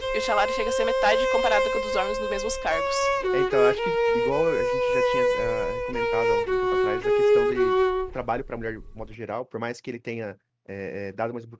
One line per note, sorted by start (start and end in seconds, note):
0.00 2.70 C5
2.70 3.23 C#5
3.23 3.50 F#4
3.50 3.77 G#4
3.77 4.31 A#4
4.31 5.92 B4
5.92 6.46 A#4
6.46 7.00 F#4
7.03 7.55 G#4
7.55 8.09 F#4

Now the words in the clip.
E o salário chega a ser metade comparado com o dos homens nos mesmos cargos. É, então, acho que, igual a gente já tinha uh, comentado há um tempo atrás, a questão de trabalho para a mulher de modo geral, por mais que ele tenha é, dado mais